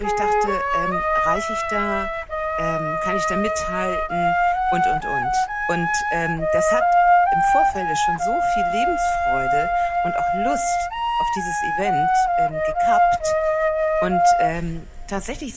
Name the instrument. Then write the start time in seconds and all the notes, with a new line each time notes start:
flute
0.02 G#4
0.47 C#5
0.91 D#5
1.34 E5
2.29 D#5
4.09 F5
4.53 F#5
5.01 G#5
5.23 F#5
5.47 G#5
6.38 D#5
6.80 F5
7.25 G5
7.72 G#5
8.18 F5
10.90 A#5
11.36 G#5
11.82 F#5
12.27 F5
12.50 D#5
12.73 F5
13.19 D#5
14.08 F5